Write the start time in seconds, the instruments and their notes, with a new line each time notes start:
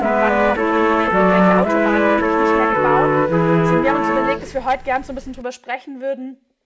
0.00 cello G#3, clarinet B3, trumpet B4, flute E5
0.28 flute D5
0.55 cello A3, clarinet E4, trumpet A4, flute C#5
1.10 cello F#3, clarinet F#4, flute D5
1.63 cello G#3, clarinet E4, trumpet B4, flute E5
1.92 flute D5
2.20 cello A3, trumpet A4, flute C#5
2.72 cello D3, clarinet F#4, flute B4
3.29 cello E3, clarinet E4, trumpet G#4
3.83 cello A3, trumpet A4, flute C#5